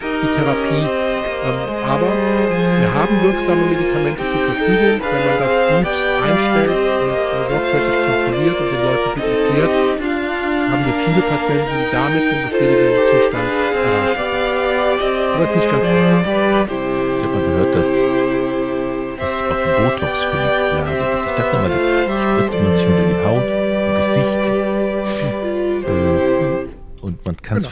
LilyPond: <<
  \new Staff \with { instrumentName = "violin" } { \time 4/4 \tempo 4 = 72 dis''2. gis''4~ | gis''4 g''4 f''4 g''8 f''8 | dis''4 f''4 d''4 dis''4 | f''2 g''4 c''4 |
f''2 dis''4 d''4 | c''2. e''4 | g''4 e''4 f''8 e''8 d''4~ | d''2. c''4 | }
  \new Staff \with { instrumentName = "violin" } { \time 4/4 ais'4 c''2.~ | c''4 g'8 a'8 b'8 c''8 d''4 | c''2~ c''8 ais'8 a'8 g'8 | f'4 ais'2 a'4 |
b'8 c''8 d''4. c''4 b'8 | g'2. c''4 | d''4 c''2. | b'2. g'4 | }
  \new Staff \with { instrumentName = "viola" } { \time 4/4 g'2 gis'2 | f'4 dis'4 gis'4 g'4~ | g'4 f'2 dis'4 | d'2 dis'4 f'8 g'8 |
gis'4 g'4. gis'4 g'8 | e'2. g'4~ | g'2 f'8 g'8 a'4 | g'2~ g'8 f'8 e'4 | }
  \new Staff \with { instrumentName = "cello" } { \time 4/4 dis'8 cis'8 c'8 ais8 gis8 g8 f8 g8 | gis8 ais8 c'8 dis'8 d'8 c'8 b8 g8 | c'8 ais8 a4 ais4 c'4 | d'4 ais4 dis'2 |
d'8 c'8 b4 c'8 gis8 f8 g8 | c2. c'4 | b4 c'8 b8 a8 g8 f4 | g2. c4 | }
>>